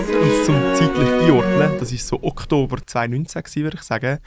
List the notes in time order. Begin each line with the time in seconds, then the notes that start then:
0.00 G#3 G#4
0.06 D#4 B4
0.47 A#3 C#4 F#4 C#5
0.93 B3 D#5
1.33 F#3 A#3 C#5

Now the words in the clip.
So und zum zeitlich einordnen, das war so Oktober 2019, würde ich sagen.